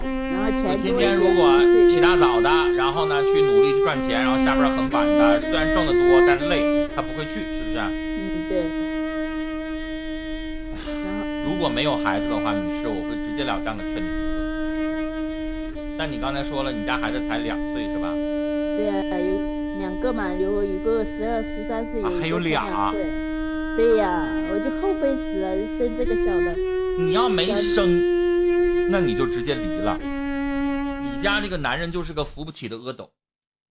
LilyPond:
\new Staff \with { instrumentName = "viola" } { \time 4/4 \tempo 4 = 61 c'4 f'2 g'4 | c'4 d'8 dis'8 f'8 d'8 dis'4~ | dis'2. d'4~ | d'2 dis'2 |
d'1~ | d'2. dis'4~ | dis'2~ dis'8 f'8 fis'4 | f'2 dis'8 cis'4. | }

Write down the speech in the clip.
然后钱天天如果起大早的，然后呢去努力去赚钱，然后下班很晚的，虽然挣得多，但是累，他不会去，是不是？嗯，对。然后， 如果没有孩子的话，女士，我会直截了当的劝你离婚。但你刚才说了，你家孩子才两岁是吧？对啊，有两个嘛，有一个十二、十三岁，还有俩。对呀，我就后悔死了，生这个小的。你要没生，那你就直接离了。你家这个男人就是个扶不起的阿斗。